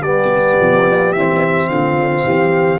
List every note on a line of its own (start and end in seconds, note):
0.00 0.56 G3
0.00 1.15 B3
0.00 1.67 G4
0.00 1.12 D5
0.59 1.13 F3
1.12 1.68 E3
1.12 2.78 C4
1.12 1.67 E5
1.67 2.23 D3
1.67 2.24 F4
1.67 2.78 F5
2.24 2.78 E3
2.24 2.78 G4